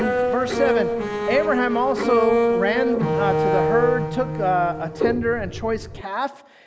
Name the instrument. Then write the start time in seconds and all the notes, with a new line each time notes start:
double bass
0.00 B3
0.52 A#3
0.99 G#3
2.02 A#3
3.01 D#3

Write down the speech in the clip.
verse 7 Abraham also ran uh, to the herd, took uh, a tender and choice calf,